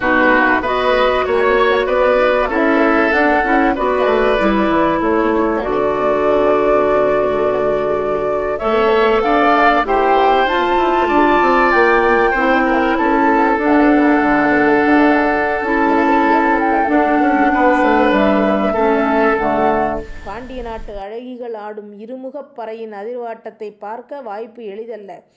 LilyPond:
<<
  \new Staff \with { instrumentName = "flute" } { \time 4/4 \tempo 4 = 96 b'4 dis''4 cis''4 d''4 | e''4 fis''4 d''2 | cis''4 d''2.~ | d''4.~ d''16 e''4 f''4 g''16~ |
g''8. a''2 g''4~ g''16~ | g''8. a''4 fis''2~ fis''16~ | fis''4 a''4. g''8 fis''4~ | fis''4 e''2 fis''4 | }
  \new Staff \with { instrumentName = "oboe" } { \time 4/4 fis'4 b'4 cis''4 b'4 | a'2 b'2 | a'1~ | a'4.~ a'16 cis''4 d''4 c''16~ |
c''4.~ c''16 d''2 c''16~ | c''16 ais'8 a'2.~ a'16~ | a'1 | b'2 a'2 | }
  \new Staff \with { instrumentName = "clarinet" } { \time 4/4 dis'4 fis'2. | e'4 d'8 e'8 fis'4 e'4~ | e'4 fis'2.~ | fis'4.~ fis'16 a'2 g'16~ |
g'8. f'2. e'16~ | e'4.~ e'16 d'2~ d'16~ | d'4 e'2 d'4~ | d'2 cis'4 a4 | }
  \new Staff \with { instrumentName = "bassoon" } { \time 4/4 b,4 b4 ais4 b4 | cis'4 d'8 cis'8 b8 a8 g8 e8 | a4 d2.~ | d4.~ d16 a4 d'4 e'16~ |
e'8. f'8 e'8 d'8 c'8 ais4 c'16~ | c'8. cis'4 d'4 d4 d'16~ | d'4 cis'2 d'8 cis'8 | b8 a8 g4 a4 d4 | }
>>